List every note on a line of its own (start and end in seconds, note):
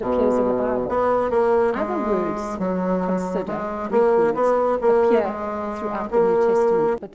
0.02 0.88 B2
0.88 1.30 B3
1.30 1.74 A#3
1.75 2.58 G#3
2.58 3.45 F#3
3.46 3.89 G#3
3.90 4.34 A#3
4.34 4.77 B3
4.81 5.22 A#3
5.22 6.09 G#3
6.10 6.97 A#3